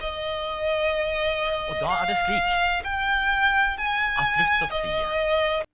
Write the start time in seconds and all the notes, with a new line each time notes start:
0.00 D#5
1.89 F5
2.84 G5
3.77 G#5
4.70 D#5